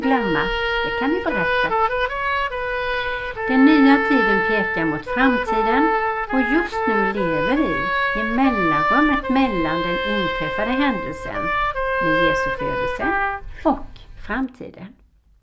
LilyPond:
\new Staff \with { instrumentName = "oboe" } { \time 4/4 \tempo 4 = 143 ais'2. b'4 | a'8 b'8 cis''4 b'2 | a'1 | b'4 a'2 gis'4 |
a'4 b'4 cis''2 | d''2 c''2~ | c''2. d''4 | c''2 b'4 g'4 | }